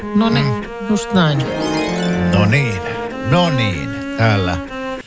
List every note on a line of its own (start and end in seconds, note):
0.00 0.62 G#3
0.65 1.26 A#3
1.26 1.87 D#3
1.87 2.50 F3
2.50 3.11 A#3
3.11 3.73 C4
3.74 4.68 C#4
4.68 4.99 C4